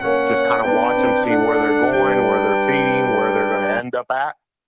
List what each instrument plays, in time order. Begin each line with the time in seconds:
0.00 tuba A#3, trombone C#4, horn C#5, trumpet F#5
0.62 tuba B3, trombone D4, horn B4, trumpet G5
0.97 tuba C4
1.27 tuba D4, horn A4, trumpet F#5
1.92 tuba G3, horn B4, trumpet G5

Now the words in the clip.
just kind of watch them, see where they're going, where they're feeding, where they're going to end up at.